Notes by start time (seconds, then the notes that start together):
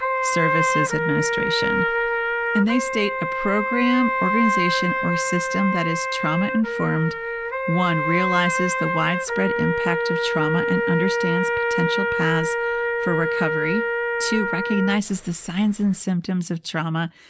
0.00 C5
0.89 A#4
2.68 C5
6.63 A#4
7.51 C5
9.28 A#4